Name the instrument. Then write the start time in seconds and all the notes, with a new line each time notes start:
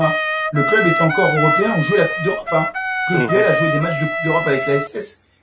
trumpet
0.00 D#5
0.55 E5
1.09 F#5
1.36 E5
1.61 D#5
2.45 E5
2.74 F#5
3.28 D#5
3.81 E5